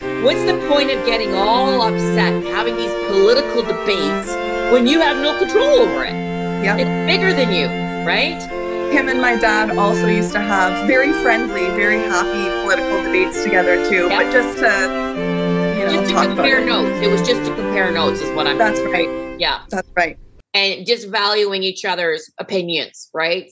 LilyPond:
<<
  \new Staff \with { instrumentName = "violin" } { \time 4/4 \tempo 4 = 99 c''1 | d''2 e''4 f''4 | g''4. f''2~ f''8~ | f''2. g''4 |
a''4 f''4 g''4 f''8 g''8~ | g''2 f''2 | e''4 d''2 c''4~ | c''4 b'4 c''2 | }
  \new Staff \with { instrumentName = "violin" } { \time 4/4 g'8 gis'8 g'4 f'8 g'8 a'4 | ais'2. c''4 | d''4 c''4 a'2~ | a'2 c''4 ais'4 |
a'4 d''4 g'4 c''4 | d''4 c''8 ais'8 a'4 g'4~ | g'4 a'4 g'8 f'8 e'4 | a'8 g'16 f'16 g'2. | }
  \new Staff \with { instrumentName = "viola" } { \time 4/4 dis'8 f'8 dis'8 d'8 c'4 f'4~ | f'2 g'4 f'4~ | f'4 e'4 c'2~ | c'2 f'4. e'8 |
f'4 d'4 e'4 f'4~ | f'4 e'4 f'4 d'4 | c'2 b4 c'4 | d'4. e'16 f'16 e'2 | }
  \new Staff \with { instrumentName = "cello" } { \time 4/4 c4 c'8 ais8 a8 g8 f4 | ais4 a4. g8 a4 | ais4 c'4 f2~ | f2 a4 ais8 c'8 |
f4 ais2 a4 | ais4 c'4 d'4 b4 | c'4 f4 g4 a8 g8 | f8 d8 g8 g,8 c2 | }
>>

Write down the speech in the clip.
What's the point of getting all upset and having these political debates when you have no control over it? Yeah. It's bigger than you, right? Him and my dad also used to have very friendly, very happy political debates together too. Yep. But just to, you know, just to compare notes. It was just to compare notes, is what I'm. That's right. Yeah, that's right. And just valuing each other's opinions, right?